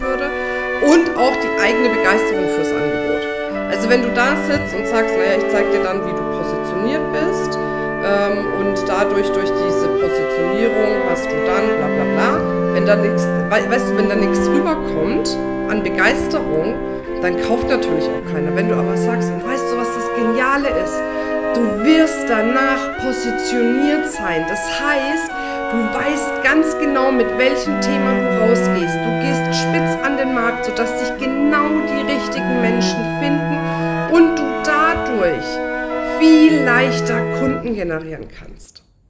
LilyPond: <<
  \new Staff \with { instrumentName = "trumpet" } { \time 4/4 \tempo 4 = 51 d''4 e''4 fis''4 e''4~ | e''4 d''2.~ | d''8 e''2 d''4.~ | d''8 c''2.~ c''8~ |
c''8 cis''4 dis''4 e''4 fis''8~ | fis''8 gis''4 fis''4 dis''4 e''8~ | e''8 g''4 fis''4 e''4 gis''8~ | gis''4 fis''4. e''4. | }
  \new Staff \with { instrumentName = "viola" } { \time 4/4 b'4 a'2 b'4 | a'8 g'8 fis'2 g'4~ | g'4. a'2 g'8 | f'8 e'2 f'4 a'8~ |
a'8 ais'4 gis'2 b'8~ | b'4. cis''4 b'4.~ | b'1~ | b'8 cis''16 dis''16 cis''4 b'2 | }
  \new Staff \with { instrumentName = "horn" } { \time 4/4 fis'4 e'4 d'2 | cis'4 a2 d'4~ | d'8 c'2. b8~ | b8 g2 c'4 f'8~ |
f'4. dis'4 cis'4 fis'8~ | fis'8 e'4 cis'4 fis'4 b8~ | b8 e'4. dis'8 e'4.~ | e'2 dis'4 gis'4 | }
  \new Staff \with { instrumentName = "cello" } { \time 4/4 b4 cis'4 d'4 g4 | a4 d2 b,4~ | b,8 c'8 b8 a8 g8 f4 g8~ | g8 c2 a4 f8~ |
f8 ais4 c'4 cis'4 dis'8~ | dis'8 e'4 ais4 b4 g8 | fis8 e4 b4 gis4 fis8 | e4 a4 b4 e4 | }
>>